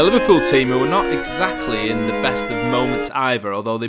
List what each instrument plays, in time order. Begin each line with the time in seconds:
0.00 cello C4, viola D#4, violin C5 G#5
0.34 cello D4, viola F4
0.61 cello D#4, viola F#4, violin A#4 F#5
0.93 cello C#4, viola F4
1.24 cello B3, viola D#4, violin D#5
1.56 cello A#3, violin C#5
1.86 cello G#3, violin B4 F5
2.48 cello A#3, viola D4, violin A#4
2.81 violin G#4